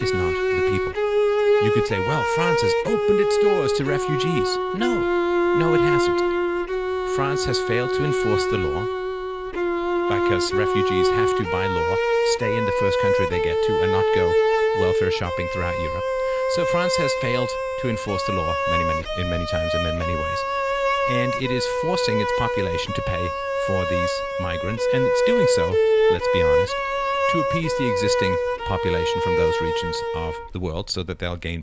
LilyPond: \new Staff \with { instrumentName = "violin" } { \time 4/4 \tempo 4 = 63 fis'4 gis'4 ais'4 gis'4 | fis'4 f'2 fis'4~ | fis'2 f'4 fis'4 | ais'4 b'4 a'2 |
c''2. cis''4 | dis''4 cis''4. b'4. | cis''2 b'4 a'8 b'8 | cis''4 b'4 ais'2 | }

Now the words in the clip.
is not the people. You could say, well, France has opened its doors to refugees. No, no, it hasn't. France has failed to enforce the law because refugees have to, by law, stay in the first country they get to and not go welfare shopping throughout Europe. So France has failed to enforce the law many, many, in many times and in many ways. And it is forcing its population to pay for these migrants. And it's doing so, let's be honest, to appease the existing population from those regions of the world so that they'll gain